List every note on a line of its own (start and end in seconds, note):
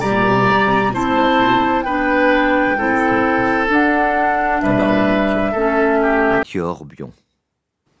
0.00 0.93 G3
0.00 0.93 G4
0.00 0.92 D5
0.00 0.92 A#5
0.93 1.84 C4
0.93 1.85 E4
0.93 1.84 C5
0.93 1.82 A5
1.82 2.76 B3
1.82 2.77 D4
1.82 2.77 B4
1.82 3.66 G5
2.77 3.69 C4
2.77 3.68 E4
2.77 4.62 A4
3.68 5.52 D4
3.68 4.62 D4
3.68 4.61 F#5
4.61 5.54 G3
4.61 5.51 B4
4.61 6.43 E5
5.51 6.43 A3
5.51 6.43 C#4
5.51 5.97 A4
6.02 6.43 G4